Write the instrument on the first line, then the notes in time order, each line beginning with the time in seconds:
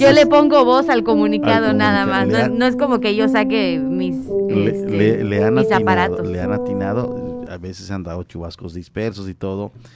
tuba
0.00 E4
1.09 D4
1.63 C4
2.12 B3
3.17 C4
4.28 G3
5.33 A3
6.40 B3